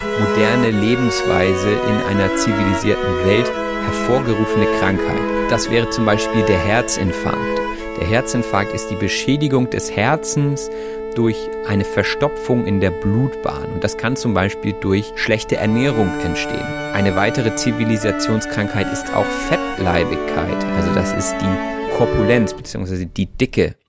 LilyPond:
<<
  \new Staff \with { instrumentName = "violin" } { \time 4/4 \tempo 4 = 85 e''4 fis''4 dis''4 e''4 | dis''4 e''4 cis''4 b'4 | cis''2 b'4 cis''4~ | cis''4 e''2.~ |
e''1~ | e''2 fis''2~ | fis''4. e''8 fis''2~ | fis''4 e''2 d''4 | }
  \new Staff \with { instrumentName = "violin" } { \time 4/4 b'4 cis''4. b'4 ais'8 | b'2 a'4 gis'8 b'8 | a'2 b'4 a'4~ | a'1~ |
a'1~ | a'1~ | a'2. cis''4 | fis'4 b'4 a'2 | }
  \new Staff \with { instrumentName = "viola" } { \time 4/4 gis'4 fis'2 e'4 | fis'4 e'2.~ | e'1~ | e'4 cis'2.~ |
cis'1~ | cis'2 d'2~ | d'2. cis'4 | d'2 cis'4 fis'4 | }
  \new Staff \with { instrumentName = "cello" } { \time 4/4 gis4 ais4 b4 cis'4 | b8 a8 gis4 a4 gis4 | a2 gis4 a4~ | a1~ |
a1~ | a2 d2~ | d4 d'4. cis'8 b8 ais8 | b8 a8 g4 a4 d4 | }
>>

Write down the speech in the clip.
moderne Lebensweise in einer zivilisierten Welt hervorgerufene Krankheit. Das wäre zum Beispiel der Herzinfarkt. Der Herzinfarkt ist die Beschädigung des Herzens durch eine Verstopfung in der Blutbahn und das kann zum Beispiel durch schlechte Ernährung entstehen. Eine weitere Zivilisationskrankheit ist auch Fettleibigkeit, also das ist die Korpulenz bzw. die Dicke.